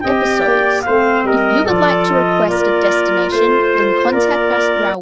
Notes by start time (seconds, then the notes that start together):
0.00 C4 G4 D#5 G5
0.40 A#3 D5
0.81 A3 C4 C5 F5
1.24 G3 A#4 D#5
1.65 F3 F4 A4 D5
2.09 D#5
2.48 A#3 A#4 D5
3.31 A3 C5
4.11 A#3 A#4 D5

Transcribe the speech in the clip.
episodes. If you would like to request a destination, then contact us through our